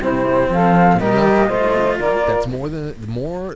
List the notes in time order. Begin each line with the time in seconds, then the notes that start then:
0.00 C3 C4 E4 C5
0.48 F3 A4 F5
0.98 G3 G4 A#4 D#5
1.47 A3 F4 C5
1.98 A#3 A#4 D5